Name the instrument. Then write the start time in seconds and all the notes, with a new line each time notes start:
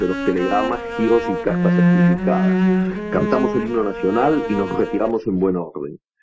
cello
0.00 C#4
0.37 C4
0.73 A#3
1.49 F3
2.17 F#3
2.94 G#3
3.66 A#3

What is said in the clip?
de los telegramas, giros y cartas certificadas. Cantamos el himno nacional y nos retiramos en buen orden.